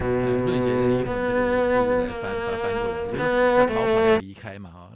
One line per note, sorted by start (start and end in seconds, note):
0.00 1.05 B2
1.06 2.08 B3
2.08 3.13 A#3
3.18 3.68 B3
3.68 4.20 A3